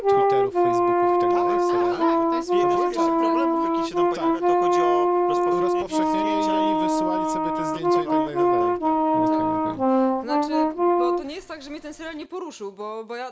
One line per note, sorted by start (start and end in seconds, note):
0.00 0.49 G4
0.49 1.95 F4
1.95 2.43 E4
2.44 2.92 F4
2.92 3.89 E4
3.90 4.14 F4
4.17 4.37 E4
4.37 5.84 F4
5.87 7.79 D#4
7.79 8.04 F4
8.04 8.28 D#4
8.31 8.77 F4
8.77 9.75 D#4
9.75 10.23 C4
10.25 10.48 D4
10.48 10.72 D#4
10.74 11.22 F4